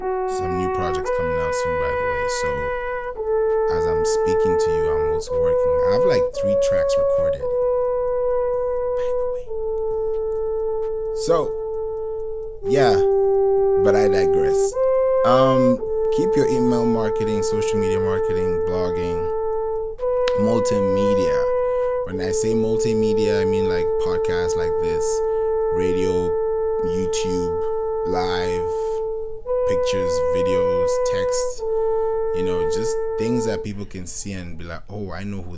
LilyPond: \new Staff \with { instrumentName = "horn" } { \time 4/4 \tempo 4 = 57 fis'4 b'2 a'4~ | a'4 b'4 cis''4 b'4~ | b'4 a'2. | g'2 c''4 a'4~ |
a'2. b'4~ | b'4 a'2.~ | a'1 | b'2 a'2 | }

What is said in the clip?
Some new projects coming out soon, by the way. So as I'm speaking to you, I'm also working. I have like three tracks recorded. By the way. So yeah, but I digress. Um, keep your email marketing, social media marketing, blogging, multimedia when I say multimedia, I mean like podcasts like this, radio, YouTube, live, pictures, videos, text, you know, just things that people can see and be like, oh, I know who